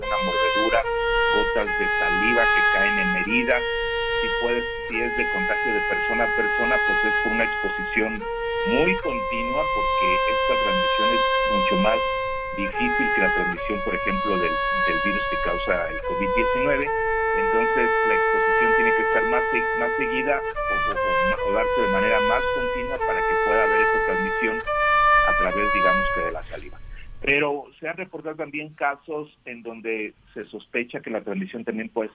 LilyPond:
\new Staff \with { instrumentName = "oboe" } { \time 4/4 \tempo 4 = 73 c''4 ais'4 gis'2 | ais'2 gis'2~ | gis'2 ais'4 c''4~ | c''2.~ c''8 gis'8~ |
gis'8 cis''2. b'8~ | b'8 a'2.~ a'8~ | a'4 d''8 c''8 b'2 | a'2 d''4 cis''4 | }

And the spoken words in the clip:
Una mordedura, gotas de saliva que caen en herida, si puedes, si es de contagio de persona a persona, pues es por una exposición muy continua porque esta transmisión es mucho más difícil que la transmisión, por ejemplo, del, del virus que causa el COVID-19 entonces la exposición tiene que estar más, más seguida o, darse de manera más continua para que pueda haber esa transmisión a través, digamos, que de la saliva. Pero se han reportado también casos en donde se sospecha que la transmisión también puede